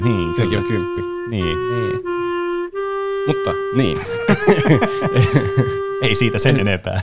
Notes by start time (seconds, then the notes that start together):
0.00 F4
1.37 F#4
2.01 F4
2.72 G4
4.04 A#4
4.37 G#4
4.70 G4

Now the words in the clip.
Niin, Sekin on kymppi. Niin. Niin. Mutta niin, Ei siitä sen enempää.